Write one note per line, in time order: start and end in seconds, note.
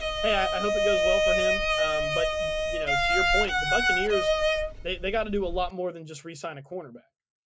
0.00 2.86 D#5
2.86 3.47 F5
3.48 4.08 F#5
4.10 4.71 D#5